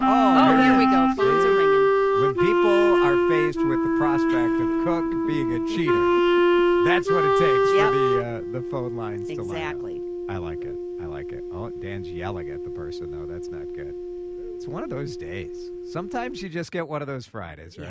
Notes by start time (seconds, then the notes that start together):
0.00 C4
1.17 G4
2.35 F4
3.52 E4
5.84 F4
7.05 G4
8.22 F4